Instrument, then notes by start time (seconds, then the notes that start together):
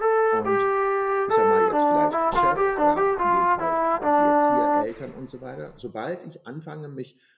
trombone
0.00 A4
0.45 G4
1.29 A4
1.72 D4
2.11 E4
2.34 F4
2.56 G4
2.77 D4
2.96 G4
3.18 F4
3.59 E4
4.02 D4